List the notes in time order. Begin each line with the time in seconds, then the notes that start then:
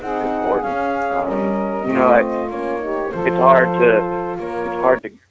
0.00 C4 D#4 G#4 F#5
0.61 C#4 F5
1.24 G3 A#4 D#5
1.86 A3 C4 F4
2.50 A#3 C#4 C#5
2.78 D#4 G4
3.12 F3 F4 A4 C5
4.39 A#3 A#4 C#5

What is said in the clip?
important. Um, you know, I, it's hard to it's hard to